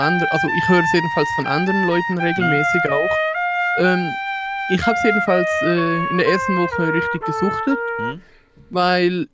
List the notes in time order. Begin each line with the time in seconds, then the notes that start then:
0.00 G5
0.47 A5
0.95 A#5
1.44 G5
1.67 A5
1.90 A#5
2.18 G5
2.41 F5
2.87 D#5
3.34 F5
3.83 G5
4.80 F5
5.26 D#5
5.75 C#5
6.25 C5
6.71 A#4
7.21 A4
7.68 A#4